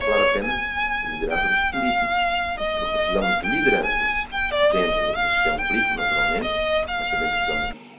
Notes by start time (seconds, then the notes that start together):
0.00 C#5
0.41 G#5
1.30 G5
1.72 F5
2.57 D#5
3.21 F5
3.43 G5
3.82 G#5
4.31 G5
4.51 D5
4.72 D#5
5.15 F5
5.58 G5
5.97 F5
6.41 D#5
6.87 F5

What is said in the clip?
a falar apenas de liderança dos políticos. Porque precisamos de lideranças dentro do sistema político, naturalmente, mas também precisamos